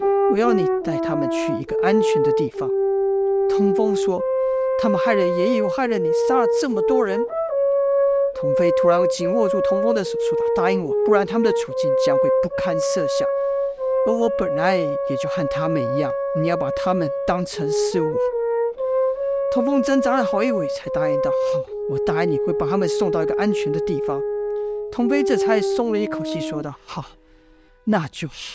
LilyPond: \new Staff \with { instrumentName = "horn" } { \time 4/4 \tempo 4 = 72 g'8 fis'8 e'4 a'4 g'4~ | g'4 c''2 ais'4 | a'8 ais'16 e''16 cis''4 c''4 cis''4 | ais'4 gis'8 ais'8 c''4 cis''4~ |
cis''8 c''8 cis''2.~ | cis''4 gis'8 ais'16 b'16 ais'8 c''8 cis''4~ | cis''4 c''4 gis'2~ | gis'2 g'4 dis'4 | }